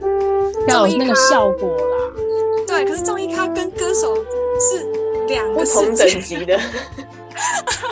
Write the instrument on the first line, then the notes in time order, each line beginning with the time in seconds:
horn
0.01 G4
0.53 A4
0.82 B4
1.06 C5
1.57 B4
2.14 A4
2.66 G4
2.93 F4
3.17 E4
3.72 A4
4.25 B4
4.77 A4